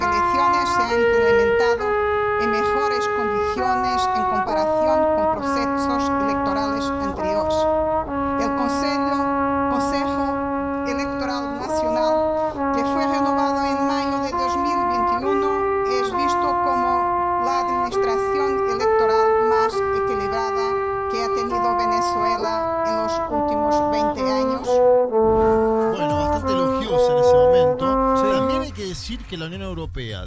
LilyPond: \new Staff \with { instrumentName = "trombone" } { \time 4/4 \tempo 4 = 67 f'4 ais'4 gis'2 | fis'4 dis'4 cis'2 | dis'4 cis'2.~ | cis'4 dis'4 cis'2 |
f'4 g'4 f'2 | g'4 a'4 g'2 | f'4 e'4 d'4 c'8 b8 | a4 d'8 c'8 b4 c'4 | }